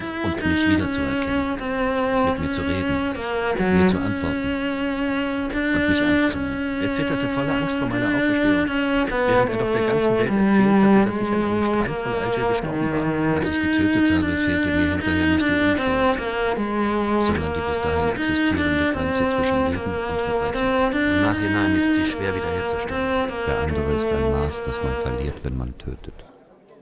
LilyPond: \new Staff \with { instrumentName = "cello" } { \time 4/4 \tempo 4 = 76 e'8 dis'8 cis'4 c'4 cis'4 | ais8 fis8 cis'2 d'4 | cis'2 d'4 cis'8 b8 | a4 g4 gis4 ais4 |
dis4 dis'4 d'4 dis'8 d'8 | c'8 ais8 gis4 ais4 dis'8 d'8 | c'4 ais4 c'8 d'8 dis'4 | ais4 c'8 ais8 a4 ais4 | }